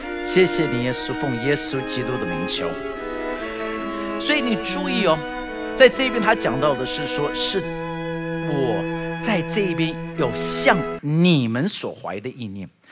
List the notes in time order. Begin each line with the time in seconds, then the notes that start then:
0.00 D4 F4 A#4 F5
0.84 D#4 F#5
1.70 C4 G#4 G#5
2.54 C#4 E5
2.97 B3 D#4
3.37 A3 E4 C#5
3.83 G#3
4.22 A3 F#5
4.68 F#3
5.07 B3 D#4 B4
5.47 A3
5.92 G#3 E4 E5
6.32 A3 F#5
6.75 B3 D#4
7.61 E3 E4 G#5
10.15 B3 G#4 E5